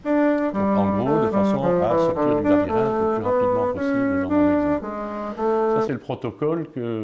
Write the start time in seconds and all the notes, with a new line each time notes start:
0.04 D4
0.52 G3
1.04 A3
1.31 G3
1.61 F3
1.87 E3
2.14 D3
2.43 D4
2.67 A3
3.22 B3
3.74 C#4
4.27 D4
4.81 G#3
5.36 A3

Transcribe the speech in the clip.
Donc en gros, de façon à sortir du labyrinthe le plus rapidement possible dans mon exemple. Ça, c'est le protocole